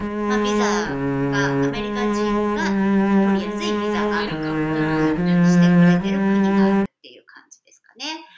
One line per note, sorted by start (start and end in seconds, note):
0.00 0.86 G#3
0.87 1.73 C#3
1.75 2.59 G#3
2.59 3.40 G3
3.40 4.26 G#3
4.30 5.16 D#3
5.16 6.00 F3
6.00 6.86 G3